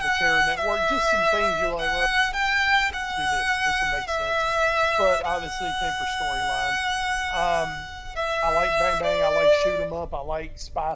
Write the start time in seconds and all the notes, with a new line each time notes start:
0.00 F#5
0.56 E5
1.78 F#5
2.33 G5
2.93 F#5
4.07 E5
5.24 F#5
8.15 E5
9.03 D5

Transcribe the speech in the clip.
the terror network. Just some things you're like, well, let's do this. This will make sense. But obviously, it came for storyline. Um, I like Bang Bang. I like Shoot 'em Up. I like spy